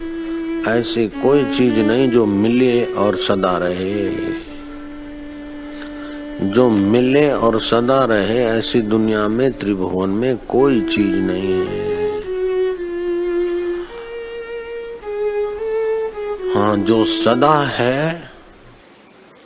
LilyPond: \new Staff \with { instrumentName = "viola" } { \time 4/4 \tempo 4 = 108 e'2 cis'4 d'8 e'8 | fis'2. e'4 | d'1~ | d'1~ |
d'2. e'4~ | e'8 fis'8 gis'4 fis'4 f'4~ | f'4 ais'2 gis'4 | a'4 gis'8 fis'8 e'2 | }